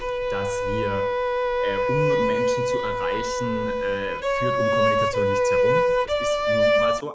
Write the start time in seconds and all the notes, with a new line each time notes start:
0.00 B4
4.21 C#5
5.13 B4
6.07 D5